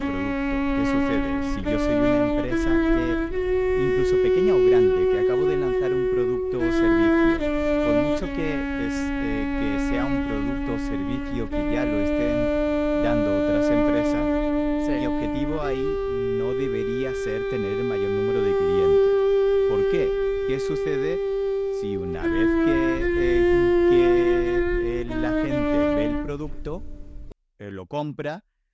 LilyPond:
\new Staff \with { instrumentName = "viola" } { \time 4/4 \tempo 4 = 73 cis'2 d'4 e'4 | fis'1 | e'4 d'4 cis'2~ | cis'2 d'2~ |
d'2. g'4~ | g'1~ | g'2. e'4 | f'2~ f'8 dis'8 d'4 | }